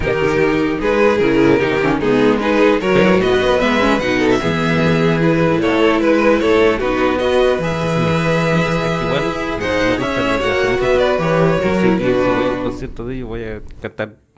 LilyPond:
<<
  \new Staff \with { instrumentName = "violin" } { \time 4/4 \tempo 4 = 150 ais'2 b'4 ais'4~ | ais'4 gis'4 b'4 cis''4 | dis''4 e''4 fis''8. e''4~ e''16~ | e''4 b'4 cis''4 b'4 |
cis''4 b'4 dis''4 e''4~ | e''1 | fis''4 e''4 fis''4 e''8 d''8 | cis''2 b'2 | }
  \new Staff \with { instrumentName = "violin" } { \time 4/4 g'2 gis'2 | g'4 dis'4 gis'4 ais'4 | b'2~ b'8 a'8 gis'4~ | gis'2 a'4 b'4 |
a'4 fis'4 b'2~ | b'1 | c''4 cis''2 b'4~ | b'4 ais'4 fis'2 | }
  \new Staff \with { instrumentName = "viola" } { \time 4/4 dis'2. e'4 | dis'8 cis'8 b4 dis'4 fis'4~ | fis'4 b8 cis'8 dis'4 b4~ | b4 e'2.~ |
e'4 dis'4 fis'4 gis'4~ | gis'1~ | gis'2 fis'2 | g'4 fis'8 e'8 d'2 | }
  \new Staff \with { instrumentName = "cello" } { \time 4/4 dis2 gis4 cis4 | dis4 gis2 fis4 | b4 gis4 b,4 e4~ | e2 a4 gis4 |
a4 b2 e4~ | e2. e'4 | dis'4 cis'4 ais4 b4 | e4 fis4 b,2 | }
>>